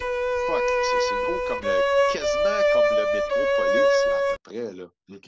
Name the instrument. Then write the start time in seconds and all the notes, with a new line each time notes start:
violin
0.00 B4
1.62 C#5
2.20 D5
3.29 C#5